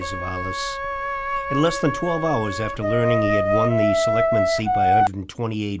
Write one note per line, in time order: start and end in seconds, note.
0.00 2.77 C#5
2.79 3.68 D#5
3.68 4.61 E5
4.63 5.07 F#5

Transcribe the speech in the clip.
Tzouvelis. In less than 12 hours after learning he had won the selectman seat by 128